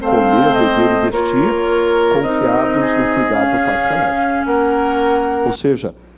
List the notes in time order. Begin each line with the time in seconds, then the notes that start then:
0.00 A3 C4 C5 F5
0.54 D#5
1.10 A#3 F4 A#4 C#5
2.21 C4 D#4 D#5
2.80 G#4
3.31 C#4 F5
4.45 A#3 A#4 F#5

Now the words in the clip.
comer, beber e vestir, confiados no cuidado do Pai Celeste. Ou seja,